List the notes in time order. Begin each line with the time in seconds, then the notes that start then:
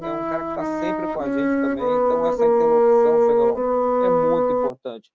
0.00 E4
0.59 D#4
1.18 C#4
1.78 B3
2.36 A#3
3.53 B3